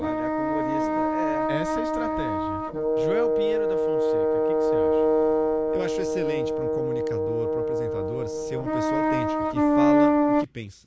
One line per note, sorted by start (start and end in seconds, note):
0.00 2.72 D#4
2.72 8.63 D#3
8.64 9.54 D#4
9.54 10.44 D4